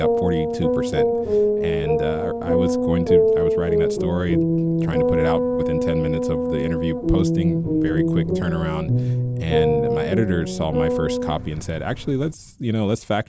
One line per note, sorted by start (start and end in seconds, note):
0.00 0.61 A#3
0.61 0.91 B3
0.94 1.25 A#3
1.25 1.83 G#3
1.83 2.45 A#3
2.47 3.06 B3
3.06 3.65 A3
3.65 3.96 G#3
3.97 4.27 F#3
4.29 4.90 E3
4.92 7.02 B3
7.02 7.63 E3
7.65 7.93 D#3
7.93 8.23 E3
8.28 8.87 F#3
8.87 9.48 B2
9.50 10.09 A#3
10.09 10.71 F#3
10.71 11.33 B3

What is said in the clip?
up 42 percent. And uh, I was going to, I was writing that story, trying to put it out within 10 minutes of the interview, posting very quick turnaround. And my editor saw my first copy and said, "Actually, let's you know let's fact